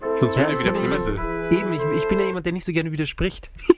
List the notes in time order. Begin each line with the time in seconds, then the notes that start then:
0.00 A3 C4 E4 A4
0.58 F3 A4
1.15 E3 E4 G#4 B4
1.74 A3 A4 C5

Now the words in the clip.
sonst Ja, wird er ich wieder ja jemand- böse. Eben, ich, ich bin ja jemand, der nicht so gerne widerspricht.